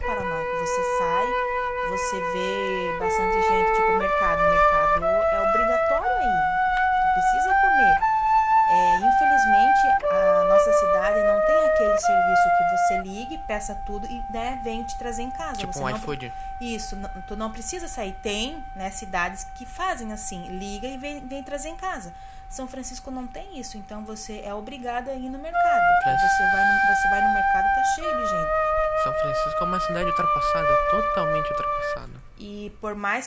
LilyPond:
\new Staff \with { instrumentName = "flute" } { \time 4/4 \tempo 4 = 60 b'2. a'4 | d''4 e''4 fis''4. g''8 | a''4 g''4 d''4 dis''4 | f''4 g''2.~ |
g''1~ | g''1~ | g''4. f''8 g''2 | dis''2 d''2 | }